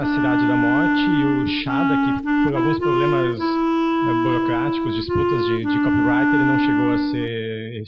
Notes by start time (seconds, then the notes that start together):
0.00 D4
1.64 C#4
2.23 D4
2.52 E4
2.79 F4
3.37 E4
5.05 F4
5.61 D4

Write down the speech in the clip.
a Cidade da Morte e o Shada, que por alguns problemas eh, burocráticos, disputas de, de copyright, ele não chegou a ser,